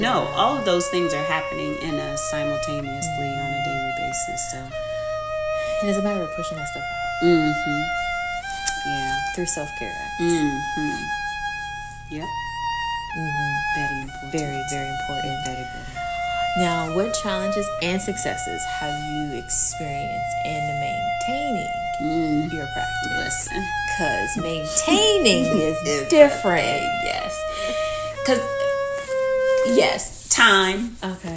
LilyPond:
\new Staff \with { instrumentName = "violin" } { \time 4/4 \tempo 4 = 64 cis''2 dis''4 f''4~ | f''4 dis''2 f''4~ | f''4 g''4 gis''2~ | gis''4 ais''4 gis''4 fis''4~ |
fis''4 f''4 dis''4 fis''4~ | fis''4 f''2. | fis''4 gis''4 dis''2 | f''4 dis''4 cis''4 c''4 | }